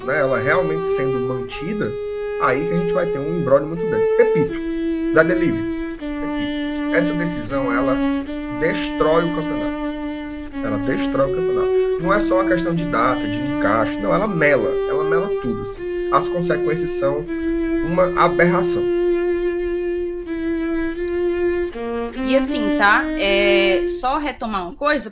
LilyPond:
\new Staff \with { instrumentName = "viola" } { \time 4/4 \tempo 4 = 80 g'2 gis'2~ | gis'4 a'4 e'2 | d'2 cis'4 d'4~ | d'2 cis'4 fis'4 |
e'4 d'2 g'4~ | g'4 f'2 e'4 | f'2. e'4 | f'4 ais8 c'8 d'8 dis'8 f'4 | }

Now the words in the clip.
né, ela realmente sendo mantida, aí que a gente vai ter um embrólio muito grande. Repito, Zé Delivery, repito, essa decisão, ela destrói o campeonato. Ela destrói o campeonato. Não é só uma questão de data, de encaixe, não, ela mela, ela mela tudo, assim. As consequências são uma aberração. E assim, tá? É, só retomar uma coisa,